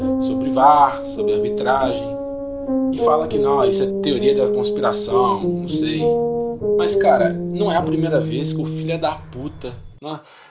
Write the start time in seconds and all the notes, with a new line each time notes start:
0.00 C4
0.58 C#4
1.16 G#3
1.82 C#4
2.66 C4
2.98 A#3
3.31 G#3
3.58 G3
4.17 G#3
5.09 G3
5.42 F3
5.69 D#3
5.99 A#3
6.61 G#3
6.91 G3
7.18 F3
7.79 D#3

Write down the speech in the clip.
sobre VAR, sobre arbitragem. E fala que não, isso é teoria da conspiração, não sei. Mas, cara, não é a primeira vez que o filho é da puta. Não,